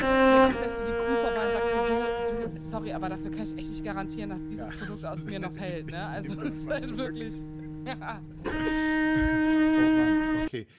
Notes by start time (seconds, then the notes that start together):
0.00 C4
0.51 A#3
2.45 D#3
8.50 D#4